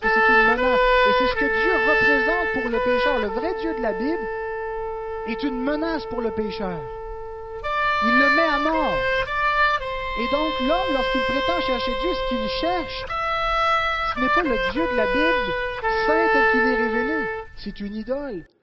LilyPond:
\new Staff \with { instrumentName = "oboe" } { \time 4/4 \tempo 4 = 110 a'4 b'4. a'4.~ | a'4 b'4 a'2~ | a'1~ | a'2 d''2 |
c''4 d''4 c''2~ | c''1 | e''2 d''8 c''8 b'4~ | b'4 a'2. | }